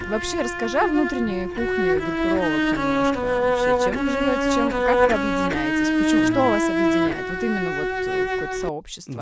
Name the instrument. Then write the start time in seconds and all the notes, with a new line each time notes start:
cello
0.00 F4
1.58 F#4
1.98 E4
2.38 D#4
2.76 C#4
3.14 B3
3.94 C#4
4.71 B3
5.12 C#4
5.53 D#4
6.31 E4
7.12 F#4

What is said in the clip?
Вообще, расскажи о внутренней кухне группировок немножко. Вообще, чем вы живете, чем, как вы объединяетесь, почему, что вас объединяет? Вот именно вот в какое-то сообщество.